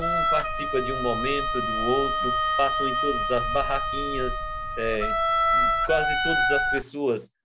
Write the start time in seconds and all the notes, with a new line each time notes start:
0.00 E5
0.43 D#5
5.00 E5
5.88 F#5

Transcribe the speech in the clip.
um participa de um momento, do outro, passam em todas as barraquinhas, é, quase todas as pessoas